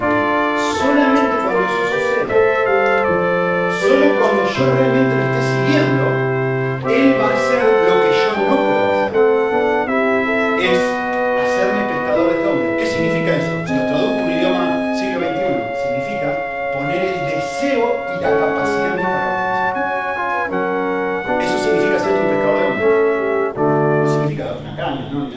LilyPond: <<
  \new Staff \with { instrumentName = "trumpet" } { \time 4/4 \tempo 4 = 79 d''4 a'4 d''4 e''8 f''8 | d''2 c''2~ | c''4 e''4 fis''4 g''4 | fis''4 e''4 dis''2 |
e''2 gis''2 | f''1 | fis''4 a''4 gis''4 fis''4~ | fis''4 e''2 d''4 | }
  \new Staff \with { instrumentName = "horn" } { \time 4/4 a'2 ais'8 b'8 c''4~ | c''4 b'4 g'2~ | g'4 c''2 b'4 | a'4 g'8 a'8 b'2~ |
b'2 dis''2 | cis''1~ | cis''2~ cis''8. b'16 ais'4 | fis'4 b'4 a'8 g'8 fis'4 | }
  \new Staff \with { instrumentName = "trombone" } { \time 4/4 f'4 e'4 f'8 g'8 a'4~ | a'4 g'8 f'8 e'2~ | e'4 g'4 a'4 d'4 | c'8 d'8 e'4 fis'2 |
gis'1~ | gis'1 | cis'4 fis'4. f'8 cis'4 | d'2 cis'4 a4 | }
  \new Staff \with { instrumentName = "tuba" } { \time 4/4 d'4 c'4 ais4 a8 g8 | f4 g4 c2~ | c4 c'8 b8 a4 g4 | a8 b8 c'4 b2 |
e'4 e4 c'2 | cis'1 | a8 gis8 fis4 cis'4 fis4 | b8 a8 g4 a4 d4 | }
>>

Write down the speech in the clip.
mi vida. Solamente cuando eso suceda, Solo cuando yo realmente lo esté siguiendo, Él va a hacer lo que yo no puedo hacer. Es hacerme pescadores de hombres. ¿Qué significa eso? Se lo traduzco un idioma siglo XXI. Significa poner el deseo y la capacidad en mí para evangelizar. Eso significa hacerte un pescador de hombres. No significa dar una caña, ¿no? Ni